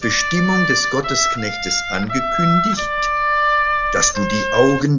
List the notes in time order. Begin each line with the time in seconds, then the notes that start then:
0.01 D5
1.03 E5
1.37 F5
2.08 E5
2.76 D5
4.13 C5